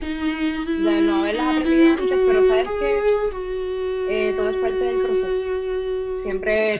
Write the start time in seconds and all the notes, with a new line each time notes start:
0.02 D#4
0.66 E4
1.33 D#4
1.64 E4
1.98 F#4
2.65 G#4
3.31 F#4